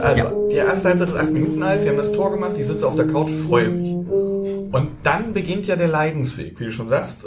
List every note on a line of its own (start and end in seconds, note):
0.00 0.29 A#3
0.30 0.58 G#3
0.58 0.83 G3
0.83 1.12 F3
1.18 1.73 D#3
1.73 2.89 G#3
2.89 3.47 D#3
3.47 4.05 F3
4.09 4.67 G3